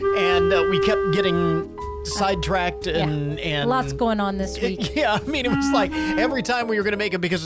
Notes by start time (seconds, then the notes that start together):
0.00 G4
1.66 G#4
5.43 C#4
5.88 D#4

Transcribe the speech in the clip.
And uh, we kept getting sidetracked and, and Lots going on this week. Yeah, I mean, it was like every time we were going to make it because